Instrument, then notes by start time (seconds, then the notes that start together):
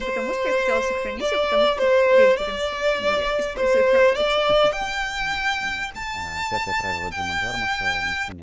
violin
0.00 C5
1.20 D5
1.78 C5
2.37 D5
3.56 C5
4.15 D5
4.72 G5
5.95 A5
7.11 G5